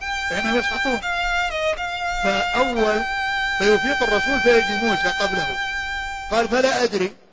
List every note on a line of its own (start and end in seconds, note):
0.00 1.01 G5
1.02 1.50 F5
1.50 1.75 D#5
1.76 2.75 F5
2.75 6.53 G5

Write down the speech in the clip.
فإنهم يصعقون. فأول فيفيق الرسول فيجد موسى قبله. قال فلا أدري